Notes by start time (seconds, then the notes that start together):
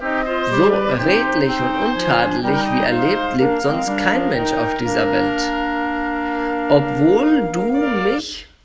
0.00 C4 D#4 G4 D#5
0.25 F4 C5
0.48 G3 G4 D5
0.71 B4
0.96 C3 D#4 G4 C5
1.43 C4 C5 G5
1.93 F3 G#5
2.19 D4
2.42 G3 D#4 A#4 G5
2.64 D#5
2.88 G#3 C5 F5
3.37 A#3 D4 A#4
3.63 G#3 C4
3.85 G3 D4
4.12 F3
4.32 D#3 D#4 G5
4.82 A#3 D4 F5
7.73 A#4 D5